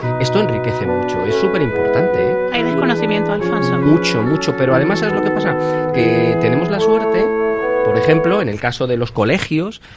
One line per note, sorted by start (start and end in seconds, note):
0.00 0.85 B2
0.00 0.85 D#4
0.00 1.70 F#4
0.00 3.40 B4
0.85 1.26 B3
0.85 1.28 D4
1.26 1.68 A3
1.26 1.69 C#4
1.68 2.10 G#3
1.68 2.53 B3
1.68 2.11 E4
2.11 2.53 F#3
2.11 2.53 F#4
2.53 3.38 E3
2.53 2.95 E4
2.53 4.24 G#4
2.95 3.38 D4
3.39 4.20 F3
3.39 5.04 C#4
3.39 3.81 C#5
3.81 4.24 B4
4.20 4.63 F#3
4.20 5.92 F#4
4.20 5.92 A4
4.68 5.09 E3
5.04 5.94 D#3
5.04 6.73 B3
5.92 6.77 E3
5.92 8.46 E4
5.92 6.77 G#4
6.73 7.57 A3
6.73 8.46 A3
6.79 8.48 C#5
7.61 8.45 B3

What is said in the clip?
Esto enriquece mucho, es súper importante. ¿eh? Hay desconocimiento, Alfonso. Mucho, mucho, pero además, ¿sabes lo que pasa? Que tenemos la suerte por ejemplo, en el caso de los colegios,